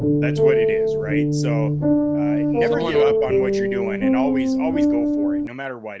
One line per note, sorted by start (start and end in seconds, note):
0.00 0.36 D3
0.36 1.07 A3
1.07 1.81 D3
1.81 2.54 D4
2.54 2.90 A#3
2.91 3.28 A3
3.28 4.00 G3
4.00 4.73 C4
4.73 5.46 D4